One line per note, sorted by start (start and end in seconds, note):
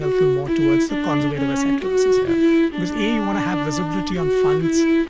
0.01 0.46 F#4
0.47 0.89 E4
0.89 1.34 D4
1.35 1.80 C#4
1.81 2.26 F#4
2.26 2.71 E4
2.71 4.15 D4
4.15 4.60 F#4
4.61 5.06 E4